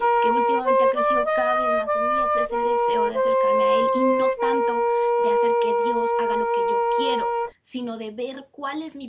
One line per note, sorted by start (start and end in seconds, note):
0.00 0.62 A#4
0.64 0.94 C5
0.94 1.24 D5
1.24 1.85 D#5
1.85 2.48 D5
2.49 3.11 A#4
3.13 4.37 C5
4.37 7.49 A#4